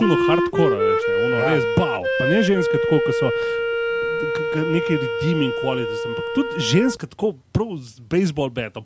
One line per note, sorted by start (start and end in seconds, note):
0.00 0.50 F4
0.52 0.76 G4
0.76 1.00 A4
1.00 2.00 A#4
2.01 2.51 C5
2.52 6.97 A#4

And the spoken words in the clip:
uno hardcore, veš, ne, uno Ja. ja. res bav. Pa ne ženske tako, ki so neki redeeming qualities, ampak tudi ženske tako prav z baseball batom.